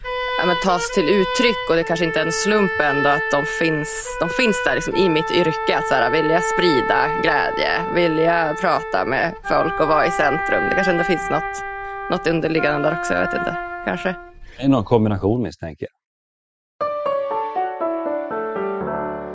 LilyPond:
\new Staff \with { instrumentName = "oboe" } { \time 4/4 \tempo 4 = 134 b'4. ais'8 b'2 | a'1~ | a'4 b'2 a'4~ | a'1~ |
a'1~ | a'4 g'2.~ | g'1 | f'1 | }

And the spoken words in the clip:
ja, men, tas till uttryck och det kanske inte är en slump ändå att de finns, de finns där liksom, i mitt yrke. Att så här, vilja sprida glädje, vilja prata med folk och vara i centrum. Det kanske ändå finns något, något underliggande där också, jag vet inte. Kanske. Det är någon kombination misstänker jag.